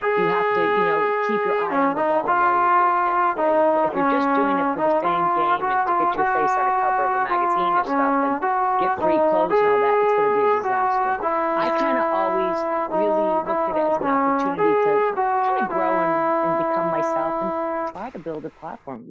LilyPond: \new Staff \with { instrumentName = "trombone" } { \time 4/4 \tempo 4 = 107 gis'2. cis'8 dis'8 | f'2 dis'4 cis'4~ | cis'8 dis'8 f'4 fis'8 f'8 fis'4~ | fis'4 f'4 cis'4 fis'4 |
dis'4 gis'2 fis'4 | e'2. dis'4 | e'8 dis'8 cis'4 gis'4 fis'4 | e'1 | }